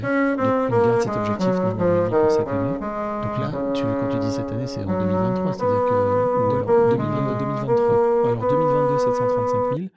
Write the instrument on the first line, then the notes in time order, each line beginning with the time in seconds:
bassoon
0.02 C#4
0.37 C4
0.70 A#3
1.06 G#3
1.38 F#3
1.78 F3
2.09 D#3
2.44 C#3
2.80 G#3
3.51 C#3
4.86 F#3
5.58 B3
6.66 A#3
6.96 G#3
7.66 A#3
8.39 B3